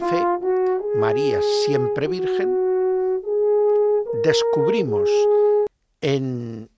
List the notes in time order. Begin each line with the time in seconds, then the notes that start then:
0.00 F4
0.41 F#4
0.79 G#4
2.03 F#4
3.23 G#4
4.05 A#4
4.86 G#4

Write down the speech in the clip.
fe, María siempre virgen, descubrimos en